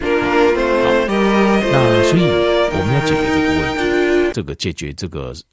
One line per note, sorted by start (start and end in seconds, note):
0.00 0.55 A#3
0.00 0.53 D4
0.00 1.08 F4
0.00 0.55 A#4
0.53 1.07 A3
0.53 1.07 C4
0.53 1.08 C5
1.07 1.61 G3
1.07 1.61 G4
1.07 1.60 A#4
1.07 2.16 D#5
1.60 2.17 A3
1.60 2.68 F4
1.60 2.14 C5
2.15 2.71 A#3
2.15 4.31 A#4
2.15 2.70 D5
2.68 3.25 D#3
2.68 3.76 D#4
2.68 4.32 G5
3.25 3.77 D#4
3.77 4.31 D4
3.77 4.32 F4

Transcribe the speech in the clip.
好，好，那所以我们要解决这个问题，这个解决这个